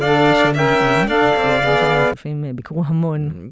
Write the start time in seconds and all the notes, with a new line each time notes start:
0.00 D4 A4 D5 F5
0.53 C#4 A#4 E5 G5
1.07 D4 A4 D5 F5
1.36 C4
1.63 B3 G#4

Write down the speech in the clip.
שהם מגיעים. אז אה, אנשי הינשופים אה, ביקרו המון.